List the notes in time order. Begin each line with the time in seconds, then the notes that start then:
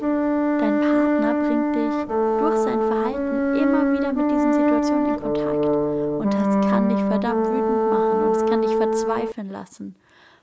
0.00 D4
2.07 A3
3.10 C#4
4.14 D4
5.20 D3
6.22 G3
7.24 A3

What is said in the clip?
Dein Partner bringt dich durch sein Verhalten immer wieder mit diesen Situationen in Kontakt. Und das kann dich verdammt wütend machen und es kann dich verzweifeln lassen.